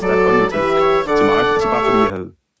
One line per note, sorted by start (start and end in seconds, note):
0.00 0.51 F#3
0.00 0.53 F#4
0.00 0.50 A4
0.00 0.51 D5
0.50 1.04 E3
0.50 1.05 G4
0.50 0.77 B4
0.50 1.04 E5
0.80 1.06 C#5
1.04 1.57 D3
1.04 1.81 A4
1.04 1.60 D5
1.04 1.59 F#5
1.59 2.10 A3
1.59 2.10 C#5
1.59 2.10 E5
1.81 2.08 G4